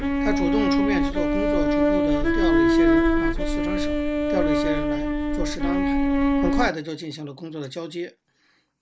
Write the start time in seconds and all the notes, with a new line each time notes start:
0.00 C#4
1.14 D4
2.24 E4
3.37 D4
5.58 C#4